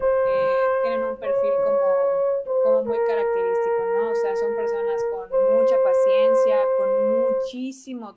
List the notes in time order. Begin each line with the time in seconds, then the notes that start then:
0.00 C5
1.23 C#5
2.46 C5
2.85 A#4
5.30 C5